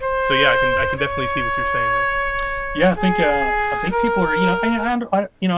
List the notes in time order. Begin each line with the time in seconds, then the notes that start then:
0.00 C5
0.97 C#5
2.96 G#4
3.91 A#4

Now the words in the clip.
so yeah, I can I can definitely see what you're saying there. Yeah, I think uh, I think people are you know I, I, I- you know